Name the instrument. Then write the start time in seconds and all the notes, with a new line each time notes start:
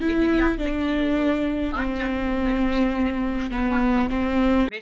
viola
0.00 E4
0.58 D4
1.75 C4
3.50 B3
4.09 C4